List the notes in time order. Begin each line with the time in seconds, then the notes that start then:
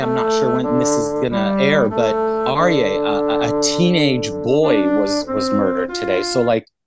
0.00 A3
0.62 D3
1.31 G3
1.89 A3
2.54 D3
4.61 D4
5.26 C4
5.88 F4